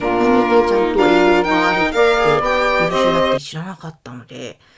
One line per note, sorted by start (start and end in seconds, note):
0.00 0.48 A#2
0.00 0.71 D4
0.00 0.94 F4
0.00 0.95 A#4
0.48 0.96 A#3
0.74 0.98 D#4
0.94 1.45 D4
0.94 1.45 F4
0.94 1.90 A#4
0.94 1.43 F5
1.43 1.94 D#4
1.43 1.91 G5
1.91 2.40 A#3
1.91 2.18 A#4
1.91 2.90 D5
1.91 2.40 F5
2.18 2.42 G#4
2.40 2.88 B3
2.40 3.38 G4
2.40 2.90 G5
2.90 3.38 C4
2.90 3.38 C5
2.90 3.38 D#5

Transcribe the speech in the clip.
こんなにね、ちゃんと栄養があるって優秀だって知らなかったので。